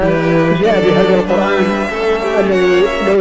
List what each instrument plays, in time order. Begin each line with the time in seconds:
0.00 cello E3, viola E4, violin G4 B4
0.63 cello F#3, viola D4, violin A4 D5
1.25 cello G3, violin B4 E5
1.89 cello A3, viola C#4, violin A4
2.22 violin G4
2.51 cello A#3, violin C#5 F#5
2.84 violin E5